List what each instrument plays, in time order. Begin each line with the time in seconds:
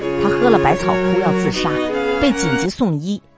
0.00 cello C#3, viola F4, violin G#4 C#5
0.78 cello F#3, viola F#4, violin A#4
1.53 cello B3, viola D#4, violin F#4 D#5
1.87 viola C#4, violin G#4
1.93 violin F5
2.29 cello A#3, violin A#4 F#5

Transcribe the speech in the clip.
他喝了百草枯要自杀，被紧急送医，